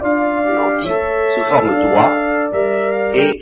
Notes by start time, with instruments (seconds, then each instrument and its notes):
0.00 tuba D4, trombone F4, horn D5, trumpet F5
0.45 trombone G4
0.82 tuba A3, horn C#5, trumpet E5
0.89 trombone A4
1.64 tuba D4, horn D5, trumpet F5
2.52 tuba G3, trombone A#4, trumpet E5
2.91 trumpet F5
3.17 trumpet G5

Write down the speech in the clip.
sous forme d'oie, et